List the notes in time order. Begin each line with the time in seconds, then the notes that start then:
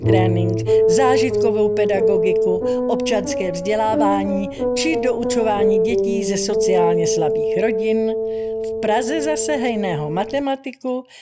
0.02 A2
0.65 A3
1.28 G#3
1.95 A3
2.61 B3
3.24 C#4
3.92 D4
4.24 C#4
4.59 B3
4.91 A#3
5.22 B3
5.56 A3
5.89 G3
6.50 A3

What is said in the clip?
trénink, zážitkovou pedagogiku, občanské vzdělávání či doučování dětí ze sociálně slabých rodin, Praze zase hejného matematiku,